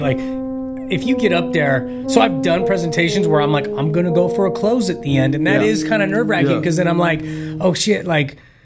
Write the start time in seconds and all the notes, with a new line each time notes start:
0.00 C4
1.03 B3
2.03 C4
2.57 A#3
3.05 G#3
4.06 A#3
5.09 D#3